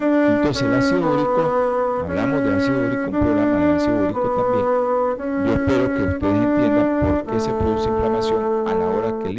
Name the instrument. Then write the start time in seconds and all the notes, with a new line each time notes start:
bassoon
0.00 D4
0.54 C#4
1.01 B3
2.07 C#4
3.11 D4
4.13 B3
5.17 C#4
6.20 D4
7.26 A3